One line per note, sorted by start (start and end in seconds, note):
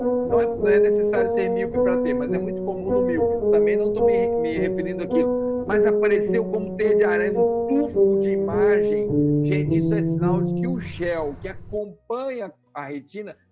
0.00 0.28 B3
0.29 0.57 A#3
0.60 1.14 G#3
1.14 1.71 A#3
1.73 2.27 B3
2.27 2.84 F#3
2.88 3.16 B3
3.17 3.40 A#3
3.40 3.96 G#3
3.98 4.54 A#3
4.55 5.09 F#3
5.09 5.66 B3
5.69 6.26 G#3
6.26 6.81 F#3
6.81 7.35 G#3
7.35 7.91 A#3
7.94 8.51 G3
8.51 9.07 G#3
9.09 9.65 D3
9.67 10.19 E3
10.19 10.76 F3